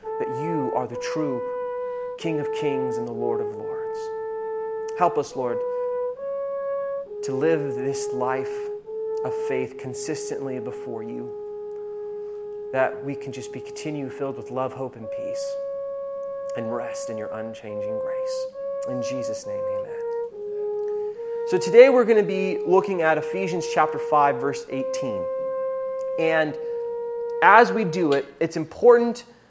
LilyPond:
\new Staff \with { instrumentName = "horn" } { \time 4/4 \tempo 4 = 68 a'4 b'4. a'4 gis'8 | a'2 b'4 cis''4 | gis'2 a'4 gis'4~ | gis'1~ |
gis'4 cis''2. | c''4 cis''4 c''8 ais'8 gis'4 | ais'4 gis'4 ais'2 | c''2 ais'2 | }